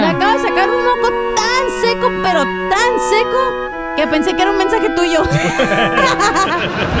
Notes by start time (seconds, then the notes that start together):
0.00 C#4 F4 C#5 G#5
0.44 B3
0.92 A#3 F#4 A#5
1.38 G#3 B4
1.82 F#3 C#5
2.75 B3 D#5 A5
3.23 G#5
3.71 E4 B4
4.62 G5
5.55 E3 D5
6.02 C#5